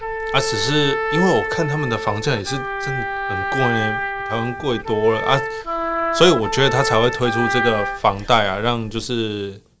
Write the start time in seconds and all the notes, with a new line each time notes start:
0.00 A4
2.44 G4
4.84 A4
5.64 E4
6.41 A4
7.23 G4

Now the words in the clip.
啊，只是因为我看他们的房价也是真的很贵呢，比台湾贵多了啊，所以我觉得他才会推出这个房贷啊，让就是